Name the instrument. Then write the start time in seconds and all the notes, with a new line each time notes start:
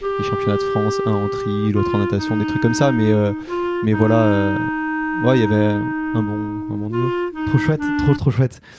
clarinet
0.01 G4
1.73 F4
2.15 D#4
3.46 F4
3.88 D#4
6.90 F4
7.31 D#4
7.76 D4